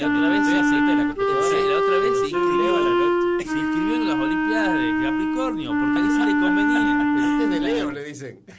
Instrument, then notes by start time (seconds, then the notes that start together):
clarinet
0.00 D4
1.16 G4
2.30 F4
3.44 D#4
5.66 D4